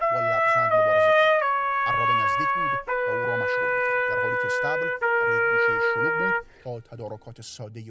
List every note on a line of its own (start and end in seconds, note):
0.00 0.70 E5
0.70 1.41 D#5
1.41 2.84 C#5
2.87 5.01 B4
5.01 6.44 A#4